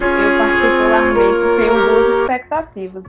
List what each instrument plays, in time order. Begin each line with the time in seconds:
0.00 bassoon C#4, clarinet F4, oboe G#4, flute C#5
0.58 bassoon C4
1.13 bassoon A#3, oboe A#4
1.71 clarinet G4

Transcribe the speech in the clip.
eu particularmente tenho duas expectativas.